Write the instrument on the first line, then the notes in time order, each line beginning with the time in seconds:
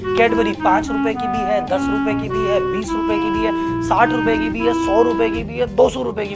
clarinet
0.00 F#4
0.24 E4
0.56 D#4
0.83 C#4
1.11 B3
1.71 C#4
2.26 F#4
2.84 E4
3.98 D#4
4.56 E4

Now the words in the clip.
कैडबरी पाँच रुपए की भी है, दस रुपए की भी है, बीस रुपए की भी है, साठ रुपए की भी है, सौ रुपए की भी है, दो सौ रुपए की